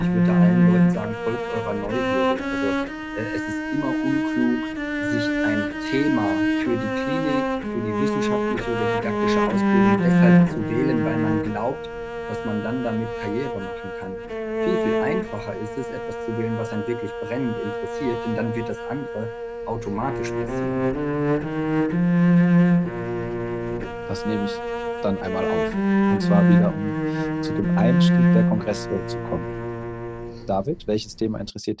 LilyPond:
\new Staff \with { instrumentName = "cello" } { \time 4/4 \tempo 4 = 63 f4 ais4 c'8 cis'8 dis'4~ | dis'4 d'4 dis'4 c'4 | gis4 ais8 gis8 g8 f8 dis4 | ais2. a4 |
ais1~ | ais4 ais,8 c8 d8 dis8 f4 | ais,4 ais4. a8 g8 f8 | dis4 f4 ais,2 | }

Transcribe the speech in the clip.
ich würde da allen Leuten sagen, folgt eurer Neugierde. Also äh, es ist immer unklug, sich ein Thema für die Klinik, für die wissenschaftliche oder didaktische Ausbildung deshalb zu wählen, weil man glaubt, dass man dann damit Karriere machen kann. Viel, viel einfacher ist es, etwas zu wählen, was einen wirklich brennend interessiert, denn dann wird das andere automatisch passieren. Das nehme ich dann einmal auf. Und zwar wieder, um zu dem Einstieg der Kongresswelt zu kommen. David, welches Thema interessiert